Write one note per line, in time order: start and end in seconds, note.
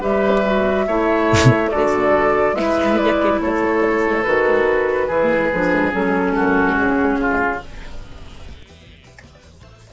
0.00 0.87 G3
0.00 0.43 G4
0.00 0.85 B4
0.00 1.70 E5
0.45 0.87 F#4
0.87 1.71 A3
0.87 1.71 E4
0.87 1.70 C#5
1.70 2.52 D3
1.70 2.55 F#4
1.70 2.55 A4
1.70 2.55 D5
2.52 3.37 G#3
2.52 4.24 E4
2.52 3.40 B4
2.52 2.97 E5
2.97 3.39 D5
3.40 4.24 A3
3.40 5.07 A4
3.40 4.23 C#5
4.23 5.08 D#3
4.23 5.09 F#4
4.23 5.92 B4
5.07 5.51 E3
5.07 5.51 E4
5.07 6.33 G#4
5.53 5.93 F3
5.53 5.91 D4
5.91 6.35 F#3
5.91 7.60 C#4
5.91 6.76 A4
6.35 6.78 F#2
6.35 7.19 F#4
6.76 7.62 C#3
6.76 7.60 G#4
7.20 7.63 F4